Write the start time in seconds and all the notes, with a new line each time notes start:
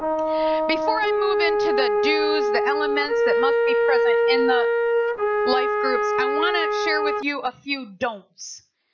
0.00 D#4
1.03 G#4
3.08 A#4
5.18 G#4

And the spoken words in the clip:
Before I move into the do's, the elements that must be present in the life groups, I want to share with you a few don'ts.